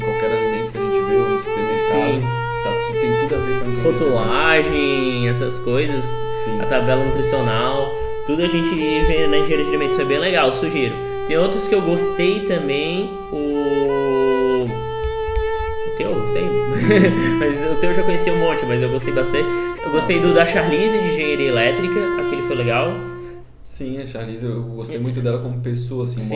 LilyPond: \new Staff \with { instrumentName = "violin" } { \time 4/4 \tempo 4 = 82 a'4 g'4 a'4 ais'4 | a'8 g'8 fis'2. | a'2.~ a'8 e'8 | a'8 g'8 fis'4 g'2~ |
g'2~ g'8 a'8 b'4 | a'2 gis'4 e'4 | a'2 f'4 ais'8 g'8 | a'4 f'2. | }